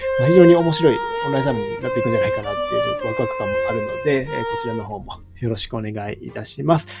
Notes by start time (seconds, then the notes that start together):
0.00 C5
0.59 A#4
1.81 C5
2.43 D5
2.99 C5
4.25 A#4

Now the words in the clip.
まあ、非常に面白いオンラインサロンになっていくんじゃないかなっていうワクワク感もあるので、えー、こちらの方もよろしくお願いいたします。